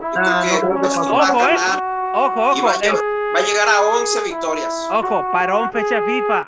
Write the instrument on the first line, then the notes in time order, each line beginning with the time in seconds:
trombone
0.00 E4
0.71 C#4
1.40 F#4
2.87 G#4
4.30 E4
5.01 F#4
5.73 G#4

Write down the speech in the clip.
Yo Ah, creo que no creo que Cruz Azul pase. va a Ojo, ¿eh? Ojo, y ojo, el- va a llegar a 11 victorias. ojo, parón, fecha FIFA.